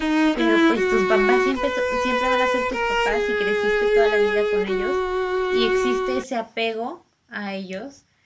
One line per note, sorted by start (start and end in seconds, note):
0.00 0.36 D#4
0.38 0.76 E4
0.76 1.54 F#4
1.54 2.71 B4
2.72 3.10 A#4
3.10 4.66 G#4
4.67 6.23 F#4